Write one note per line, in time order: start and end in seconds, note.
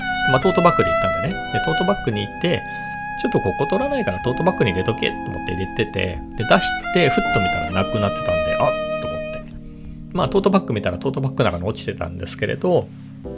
0.00 0.42 F#5
0.42 1.27 E5
1.29 2.11 F#5
2.11 6.39 G#5
6.39 6.81 F#5
6.83 7.69 F5
7.71 9.42 D#5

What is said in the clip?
で、まあ、トートバッグで行ったんでね。で、トートバッグに行って、ちょっとここ取らないからトートバッグに入れとけと思って入れてて、で、出して、ふっと見たらなくなってたんで、あっ。まあ、トートバッグ見たらトートバッグの中に落ちてたんですけれど、